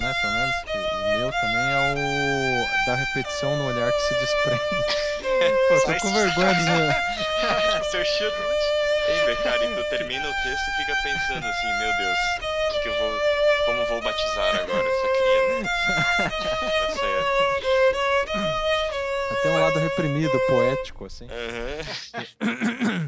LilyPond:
\new Staff \with { instrumentName = "violin" } { \time 4/4 \tempo 4 = 92 f''4 dis''4 f''4 g''4~ | g''4 d''2. | c''4 f''2 dis''4 | d''2.~ d''8 g''8~ |
g''4. f''4. dis''8 d''8~ | d''4. dis''4 c''4. | f''4 dis''4 cis''4 c''8 cis''8 | dis''4 cis''2 c''4 | }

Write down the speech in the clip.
né, pelo menos, que, e meu também, é o da repetição no olhar que se desprende. Pô, tô com vergonha dos meus... Seus títulos. Hein, Becari, tu termina o texto e fica pensando assim, meu Deus, que que eu vou... Como vou batizar agora essa cria, né? pra sair... Até um Mas... lado reprimido, poético, assim. Uhum.